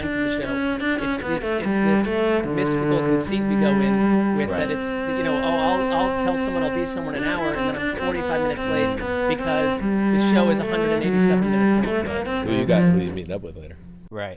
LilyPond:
\new Staff \with { instrumentName = "cello" } { \time 4/4 \tempo 4 = 147 d'4 cis'4 d'8 cis'8 b8 a8 | g4 a4 d2 | g2. c'4~ | c'1~ |
c'4. d'8 e'8 c'8 d'8 c'8 | b4 c'4 b4 c'4 | g2 a4 fis4 | g4 a8 ais8 c'8 c8 f4 | }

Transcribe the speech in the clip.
length of the show. It's this it's this mystical conceit we go in with Right. that it's you know oh I'll I'll tell someone I'll be somewhere in an hour and then I'm 45 minutes late Mm. because the show is 187 minutes long. Right. Who you got? Who you meeting up with later? Right.